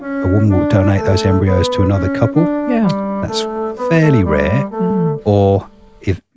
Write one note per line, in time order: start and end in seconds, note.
0.00 0.47 C#4
0.48 0.95 D4
0.95 1.42 A3
1.45 1.90 B3
1.90 2.33 C#4
2.33 2.80 D4
2.81 3.27 G3
3.27 3.74 A3
3.76 4.00 B3
4.01 4.23 A3
4.23 4.70 G3
4.70 5.17 A3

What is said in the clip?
a woman will donate those embryos to another couple. Yeah. That's fairly rare. Mm. Or if